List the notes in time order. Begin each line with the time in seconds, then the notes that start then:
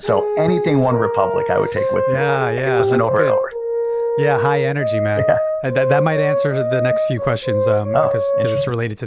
0.03 G#4
0.88 A#4
1.75 C5
2.18 A#4
2.37 G#4
2.62 G4
3.04 C5
3.51 A#4
4.77 D#5
5.66 C5
6.08 C#5
6.50 D#5
7.16 C#5
7.42 C5
7.83 C#5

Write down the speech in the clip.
So anything One Republic, I would take with me. Yeah, yeah, Listen over and over. Yeah, high energy, man. Yeah. Uh, That, that might answer the next few questions um, Oh, because it's related to